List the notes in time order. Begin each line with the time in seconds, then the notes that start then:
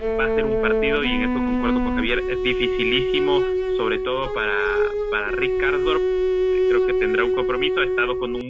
0.00 A3
1.02 B3
2.08 F#4
4.22 G#4
5.26 F#4